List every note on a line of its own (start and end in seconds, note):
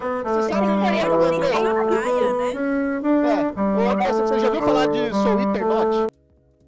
0.00 0.24 B3
0.24 0.49 A3
0.51 1.00 G3
1.00 1.51 E3
1.51 2.02 A3
2.02 2.52 B3
2.52 3.02 C#4
3.02 3.52 D4
3.55 4.06 G3
4.06 4.56 A3
4.58 5.08 D3
5.10 5.58 G3
5.58 6.09 A3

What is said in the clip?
Você sabe que André, na praia, né? É. Ô André, você já viu falar de Soul Eater Not?